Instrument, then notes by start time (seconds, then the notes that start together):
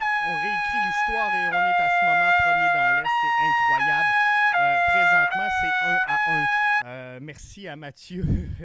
trumpet
0.00 G#5
1.51 F5
3.04 A#5
3.79 G#5
4.53 F5
5.30 F#5
6.07 G#5